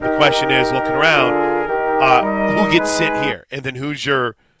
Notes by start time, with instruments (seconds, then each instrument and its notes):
0.00 bassoon D#3, horn D#4, flute G4, trumpet A#4
1.10 bassoon D3, horn F4, flute G#4
1.66 bassoon D#3, horn D#4, flute G4
2.20 bassoon G3, flute A#4, trumpet D#5
2.76 bassoon G#3, flute G#4, trumpet B4